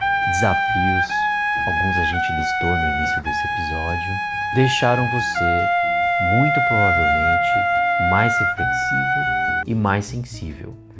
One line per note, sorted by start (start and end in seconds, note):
0.00 1.07 G5
1.08 2.12 G#5
2.12 3.19 F#5
3.24 5.34 G#5
5.34 8.56 F5
8.56 9.63 F#5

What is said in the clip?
desafios, alguns a gente listou no início desse episódio, deixaram você muito provavelmente mais reflexível e mais sensível.